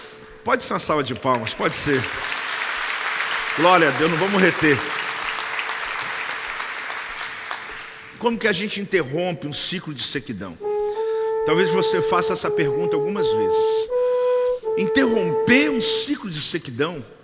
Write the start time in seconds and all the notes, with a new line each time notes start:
0.00 A4
10.60 G#4
10.95 A4
12.42 G#4
13.15 A4
13.88 B4
14.63 A4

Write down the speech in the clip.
pode ser uma salva de palmas, pode ser. Glória a Deus, não vamos reter. Como que a gente interrompe um ciclo de sequidão? Talvez você faça essa pergunta algumas vezes. Interromper um ciclo de sequidão,